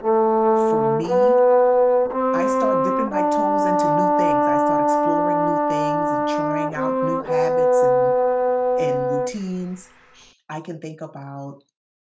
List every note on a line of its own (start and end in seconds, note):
0.00 1.03 A3
1.06 2.10 B3
2.11 3.10 C4
3.10 6.72 D4
6.72 7.24 C4
7.26 9.32 B3